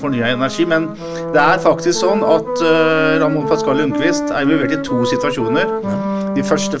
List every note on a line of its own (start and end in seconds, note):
0.00 0.97 G#3
0.97 1.93 E3
1.93 2.41 A3
2.43 2.91 B3
2.91 3.39 C#4
3.39 3.87 A3
3.88 4.36 D4
4.38 4.85 C#4
4.85 5.34 B3
5.37 5.81 A3
5.81 6.76 G3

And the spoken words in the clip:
fornya energi. Men det er faktisk sånn at eh, Ramón Pascal Lundqvist er involvert i to situasjoner. De første